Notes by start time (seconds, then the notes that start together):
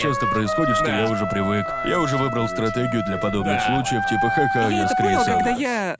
0.00 C#5
0.44 D#5
0.89 E5
3.38 F#5
3.83 G5
4.69 F#5